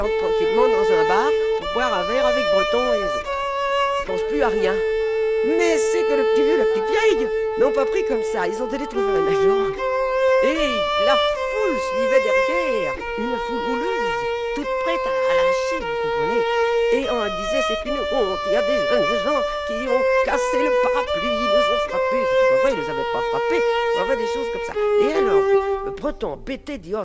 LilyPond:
\new Staff \with { instrumentName = "violin" } { \time 4/4 \tempo 4 = 74 a'2 d''2 | cis''4 a'2.~ | a'2. g'4 | c''4 d''4 c''2 |
ais'2 c''4. ais'8~ | ais'4 dis''4 d''2~ | d''8 c''8 b'4 d''4 c''4 | ais'2~ ais'8 gis'8 g'4 | }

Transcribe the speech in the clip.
entre tranquillement dans un bar pour boire un verre avec Breton et les autres. Il pense plus à rien. Mais c'est que le petit vieux et la petite vieille n'ont pas pris comme ça. Ils ont allé trouver un agent. Et la foule suivait derrière, une foule houleuse, toute prête à lâcher, vous comprenez. Et on disait, c'est une honte, il y a des jeunes gens qui ont cassé le parapluie, ils nous ont frappés. C'était pas vrai, ils les avaient pas frappés, mais enfin des choses comme ça. Et alors, euh, Breton, bêté, dit, oh,